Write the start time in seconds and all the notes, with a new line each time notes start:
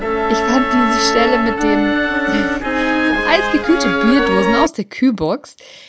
0.00 A3 C#4 A4 E5
1.56 D4 F#5
2.09 C#4
2.59 C4 D#4 G#4 G#5
3.12 G#3 G#4 C5
3.62 C#4 C#5 F5
4.14 A#3 C#4 F#5
4.30 A#5